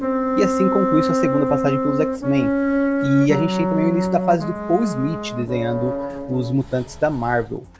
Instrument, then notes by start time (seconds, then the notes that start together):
bassoon
0.00 C4
2.21 C#4
3.28 F#3
4.38 G#3
5.45 C#3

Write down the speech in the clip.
E assim conclui sua segunda passagem pelos X-Men, e a gente tem também o início da fase do Paul Smith desenhando os mutantes da Marvel,